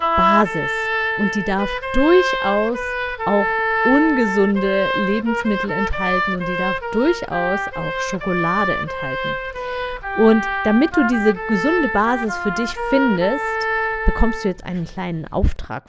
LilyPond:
\new Staff \with { instrumentName = "oboe" } { \time 4/4 \tempo 4 = 132 e'4 a'2~ a'8 b'8 | c''2 b'4 a'4~ | a'2 c''4. ais'8 | c''8 a'8 d''4 c''4 ais'4 |
g'4 c''4 d''4. c''8~ | c''4 b'4 g'2 | f'8 g'8 a'4. g'8 f'4 | ais'4 a'2. | }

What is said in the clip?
Basis. Und die darf durchaus auch ungesunde Lebensmittel enthalten und die darf durchaus auch Schokolade enthalten. Und damit du diese gesunde Basis für dich findest, bekommst du jetzt einen kleinen Auftrag